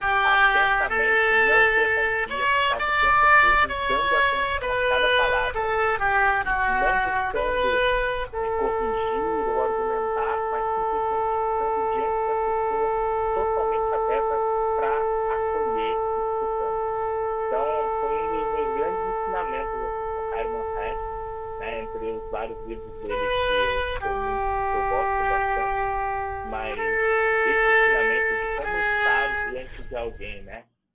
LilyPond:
\new Staff \with { instrumentName = "oboe" } { \time 4/4 \tempo 4 = 65 g'4 a'4. cis''8 d''4 | cis''4 b'4 a'8 g'8 fis'4 | b'4 a'2.~ | a'1~ |
a'1~ | a'1~ | a'4 b'4 g'2~ | g'4 a'2 gis'4 | }